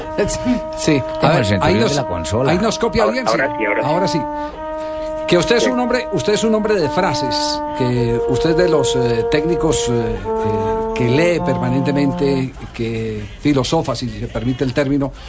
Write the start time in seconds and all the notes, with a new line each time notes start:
0.00 D#4
3.39 D4
4.53 D#4
6.81 D4
7.93 A#3
10.20 A3
11.34 F3